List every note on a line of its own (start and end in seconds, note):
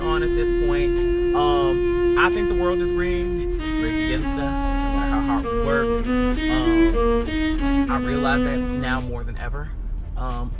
0.00 3.59 F4
3.59 4.20 D#4
4.22 5.43 C#4
5.43 6.04 A#3
6.05 6.36 B3
6.36 6.64 D#4
6.64 6.93 E4
6.93 7.24 A#3
7.27 7.57 D#4
7.60 7.87 C#4
7.87 9.08 B3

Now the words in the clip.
on at this point. Um, I think the world is rigged. Rigged against us, no matter how hard we work. Um, I realize that now more than ever. Um,